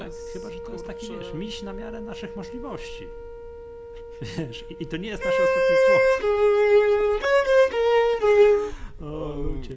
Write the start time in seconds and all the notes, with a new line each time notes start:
0.00 A#4
5.21 C5
6.21 G#4
7.21 C#5
7.45 C5
7.71 A#4
8.20 G#4